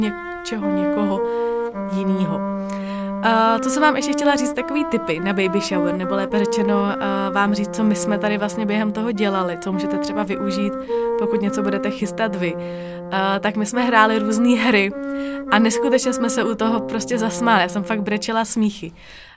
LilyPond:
\new Staff \with { instrumentName = "bassoon" } { \time 4/4 \tempo 4 = 105 f'4 d'4 ais4 g4~ | g2 c'4 d'4 | e'4 f'8 e'8 d'8 c'8 ais4 | c'4 f2. |
f'4 d'4 c'4 ais4 | c'4 f2. | c'2 cis'4 c'8 ais8 | c'4 c4 f2 | }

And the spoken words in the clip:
něčeho, někoho jiného. Uh, co jsem vám ještě chtěla říct, takový typy na baby shower, nebo lépe řečeno uh, vám říct, co my jsme tady vlastně během toho dělali, co můžete třeba využít, pokud něco budete chystat vy. Uh, tak my jsme hráli různé hry a neskutečně jsme se u toho prostě zasmáli. Já jsem fakt brečela smíchy.